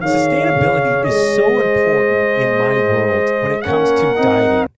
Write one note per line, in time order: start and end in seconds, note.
0.00 0.52 D#3
0.00 3.64 G#4
0.00 1.56 C#5
0.00 1.03 F5
0.55 1.07 C#3
1.03 3.66 G#3
1.03 3.61 D#5
1.56 3.62 C5
3.61 4.18 A#3
3.61 4.15 C#4
3.61 4.67 A#4
3.61 4.65 F#5
4.15 4.67 C4
4.15 4.67 D#4